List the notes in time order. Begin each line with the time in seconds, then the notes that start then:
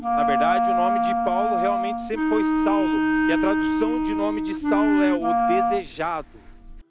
0.00 A#3
2.13 D#4
4.61 D4
5.19 A#3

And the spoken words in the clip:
Na verdade, o nome de Paulo realmente sempre foi Saulo, e a tradução de nome de Saulo é o desejado.